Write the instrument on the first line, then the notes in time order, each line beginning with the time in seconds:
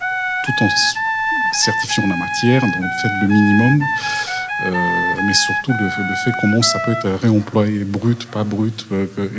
trumpet
0.00 F#5
0.45 G#5
0.94 A5
1.52 G#5
1.61 A5
1.88 G#5
2.81 F#5
3.29 G#5
3.79 A5
4.01 G#5
4.26 F#5
4.48 G#5
4.73 A5
5.16 G#5
5.68 F#5
6.60 E5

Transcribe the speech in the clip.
tout en certifiant la matière, donc faites le minimum. Euh, mais surtout le, fait comment ça peut être réemployé brut, pas brut, euh,